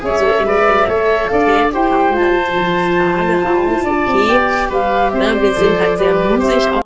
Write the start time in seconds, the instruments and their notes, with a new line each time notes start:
0.00 tuba C#4, viola G#4, oboe C#5, flute E5
0.22 viola A4
0.43 tuba G#3, viola B4, oboe D5
0.87 tuba A3, viola A4, oboe C#5
1.27 tuba D4, oboe D5, flute F5
1.71 tuba E4, viola G4, oboe C5, flute G5
2.11 tuba F4, viola F4, flute A5
2.56 tuba F3
3.43 tuba F4
3.66 tuba E4
3.83 tuba D4, oboe D5
4.07 tuba C4
4.27 tuba B3, viola G4, flute G5
4.69 tuba G3, oboe B4, flute F5
5.09 tuba C4, oboe C5, flute E5
5.33 flute D5
5.55 tuba F3, viola A4
5.98 tuba G3, viola G4, oboe B4
6.39 tuba C4, oboe C5, flute E5
6.74 flute F5